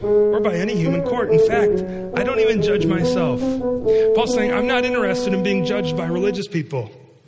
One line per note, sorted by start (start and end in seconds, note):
0.01 0.85 G#3
0.85 1.04 C#4
1.04 1.25 B3
1.27 1.48 A3
1.50 1.70 G#3
1.70 2.13 F#3
2.13 2.33 B3
2.33 2.54 A3
2.57 2.79 G#3
2.79 3.00 E3
3.00 3.40 B3
3.40 3.60 C4
3.60 3.81 B3
3.83 4.26 A3
4.26 6.38 B3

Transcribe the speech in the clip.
or by any human court. In fact, I don't even judge myself. Paul's saying, I'm not interested in being judged by religious people.